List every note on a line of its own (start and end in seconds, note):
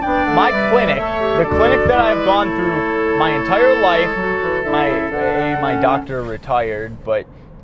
0.00 0.24 B3
0.00 0.49 D4
0.00 0.94 D5
0.00 0.25 G5
0.24 0.48 A3
0.24 0.49 F#5
0.49 0.97 G3
0.49 0.97 B4
0.49 1.42 E5
0.97 1.44 A3
0.97 1.20 A4
0.97 1.42 C#5
1.20 1.44 G4
1.42 1.92 D3
1.42 1.90 F#4
1.42 1.89 A4
1.42 2.37 D5
1.90 2.38 G#3
1.90 4.15 E4
1.90 2.39 B4
2.38 3.92 A3
2.38 6.05 A4
2.38 4.63 C#5
3.93 4.15 G#3
4.15 4.38 F#3
4.15 4.63 F#4
4.41 4.64 E3
4.63 4.85 D3
4.63 5.11 E4
4.63 5.10 E5
4.85 5.09 C#3
5.09 6.03 D3
5.09 5.58 D4
5.09 6.05 F#5
5.58 6.06 C#4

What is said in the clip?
my clinic, the clinic that I've gone through my entire life, my A, my doctor retired, but